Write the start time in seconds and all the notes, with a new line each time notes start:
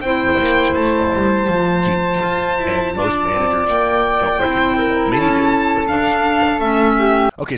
0.00 C4 E4 C5 G5
0.39 A#3
0.73 A3 A5
1.13 G3
1.47 F3 F4
2.22 F4
2.58 E4
2.96 D4 D5
3.32 C4
3.68 A#3 G5
4.39 C4 E4 C5
4.77 A#4
5.11 C#4 A4 A5
5.87 D4 F5
6.59 A3 C#4 E5
6.98 G4